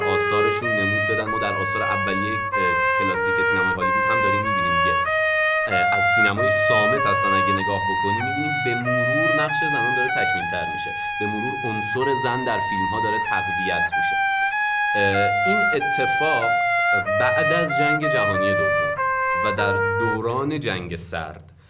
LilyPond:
\new Staff \with { instrumentName = "trumpet" } { \time 4/4 \tempo 4 = 95 gis'4 dis''4 cis''2 | c''4 ais'4 c''4 cis''4 | dis''4 f''4 dis''4 cis''4 | ais''4 fis''4 dis''4 gis''4 |
fis''8 gis''2~ gis''8 ais''4~ | ais''4 gis''4 g''4 gis''4 | f''4 g''4 f''4 dis''4 | f''8 dis''8 d''4 c''4 ais'4 | }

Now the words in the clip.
آثارشون نمود بدن. ما در آثار اولیه کلاسیک سینمای هالیوود هم داریم می‌بینیم دیگه. از سینمای سامت هستن اگه نگاه بکنیم می‌بینیم به مرور نقش زنان داره تکمیل تر میشه. به مرور عنصر زن در فیلم ها داره تقویت میشه. این اتفاق بعد از جنگ جهانی دوم و در دوران جنگ سرد